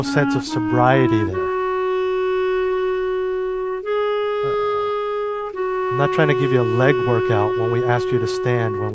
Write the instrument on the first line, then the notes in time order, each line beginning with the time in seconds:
clarinet
0.00 C#4
0.46 D#4
0.87 E4
1.30 F#4
3.83 G#4
5.53 F#4